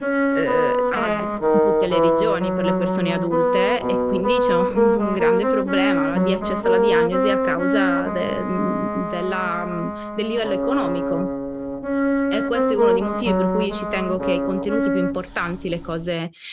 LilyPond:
\new Staff \with { instrumentName = "bassoon" } { \time 4/4 \tempo 4 = 127 cis'4 b4 gis4 dis4 | e4 fis2 b4 | b,4 b4 ais8 gis8 ais8 c'8 | cis'4 fis8 gis8 ais4 c'4 |
cis'4 gis2.~ | gis2 cis2~ | cis4 cis'4. c'8 ais8 gis8 | fis4 gis4 cis4 cis'4 | }